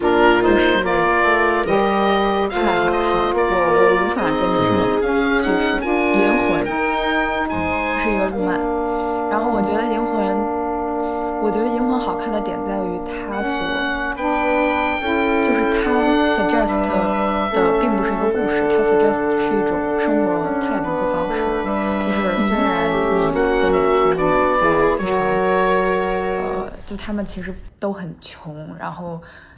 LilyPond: <<
  \new Staff \with { instrumentName = "oboe" } { \time 4/4 \tempo 4 = 72 ais'8 c''8 d''4 dis''4 f''8 dis''8 | d''4 dis''4 f''8 fis''8 gis''4 | g''4 gis''4 f''2~ | f''1 |
fis''4 g''2 fis''4 | e''2 fis''2~ | fis''2 e''2 | fis''8 e''8 d''4 cis''2 | }
  \new Staff \with { instrumentName = "viola" } { \time 4/4 f'4 ais'2 c''4 | ais'4 gis'2 ais'4~ | ais'4 c''4 ais'2~ | ais'1~ |
ais'4 b'4 a'2 | b'4 a'2.~ | a'4 b'2 a'8 g'8 | fis'4. gis'8 ais'2 | }
  \new Staff \with { instrumentName = "saxophone" } { \time 4/4 d'8 dis'8 f'4 g'4 f'4~ | f'4 dis'4 cis'8 dis'8 f'4 | dis'2 d'2~ | d'1 |
cis'4 d'4 e'4 d'4~ | d'4 cis'4 d'2~ | d'2. cis'4~ | cis'4 d'8 e'8 fis'2 | }
  \new Staff \with { instrumentName = "bassoon" } { \time 4/4 ais,4 ais8 a8 g4 a4 | ais4 c'4 cis'4 d'4 | dis'4 gis4 ais2~ | ais1~ |
ais4 b4 cis'4 d'4 | g4 a4 d2 | d'8 cis'8 b8 a8 g4 a4 | ais4 b4 fis2 | }
>>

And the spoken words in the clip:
就是对，太好看了，我我无法跟你们叙述银魂，嗯，是一个日漫。然后我觉得银魂，我觉得银魂好看的点在于它所。就是它 suggest 的并不是一个故事，它 suggest 是一种生活态度和方式。就是虽然你和你的朋友们在非常，呃，就他们其实都很穷，然后，